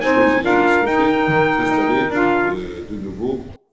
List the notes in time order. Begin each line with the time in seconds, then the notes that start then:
0.00 C4 D#4 C5 G#5
0.42 D4 F4 A#4 F5
0.84 D#4 G5
1.27 D#3
1.69 D#4
2.09 D4 F4 F5